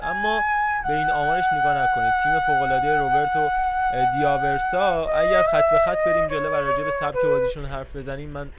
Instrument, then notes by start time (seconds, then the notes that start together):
flute
0.00 G#5
0.82 F#5
5.04 D#5
5.46 E5
5.86 D#5
6.28 C#5
7.13 B4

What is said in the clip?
اما به این آمارش نگاه نکنید. تیم فوق العاده روبرتو دیاورسا اگر خط به خط بریم جلو و راجع به سبک بازیشون حرف بزنیم من